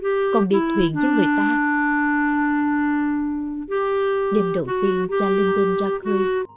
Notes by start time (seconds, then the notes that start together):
0.00 G4
0.50 E4
0.91 D4
3.68 G4
4.64 F#4
5.08 G4
6.02 F#4